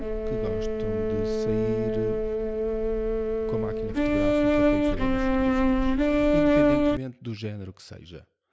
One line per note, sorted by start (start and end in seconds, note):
0.00 3.95 A3
3.95 4.95 D4
4.98 5.97 C4
5.97 6.97 D4